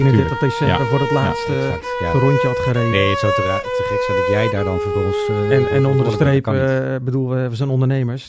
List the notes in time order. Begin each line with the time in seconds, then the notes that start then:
0.00 A#4
1.82 B4
2.74 C#5
3.64 B4
4.55 G#4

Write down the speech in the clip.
31 tuurlijk. december Ja. voor het laatste exact. Ja. zo'n rondje had gereden. Nee, het zou te, te gek zijn dat jij daar dan vervolgens... voor En, en onder de streep, eh bedoel, we zijn ondernemers.